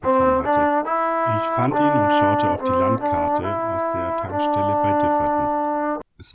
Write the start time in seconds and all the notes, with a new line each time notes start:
0.03 C4
0.43 D4
0.85 E4
1.72 D4
2.58 C4
2.99 D4
3.42 E4
4.28 D4